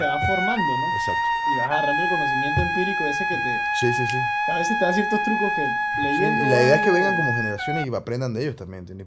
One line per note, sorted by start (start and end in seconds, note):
0.00 0.56 F#5
0.56 1.68 A#5
1.70 7.58 G#5
7.58 7.84 F#5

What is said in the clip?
Te vas formando, ¿no? Exacto. Y vas agarrando el conocimiento empírico ese que te... Sí, sí, sí. Que a veces te da ciertos trucos que Sí, leyendo... y la idea es que vengan como generaciones y aprendan de ellos también, ¿entiendes?